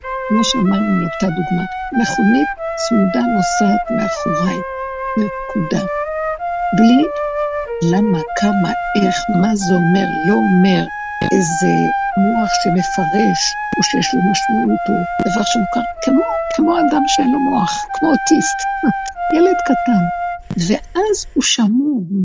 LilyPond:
\new Staff \with { instrumentName = "flute" } { \time 4/4 \tempo 4 = 94 c''4 e''4 fis''4 g''4 | e''4 f''4 e''8 d''8 c''4~ | c''4 d''8 dis''8 f''4 d''4 | ais'4 f''2 g''4~ |
g''4 gis''4 g''4 f''4 | g''4 gis''4 g''4 f''4~ | f''4 e''4 f''8 g''8 gis''4 | g''2 f''2 | }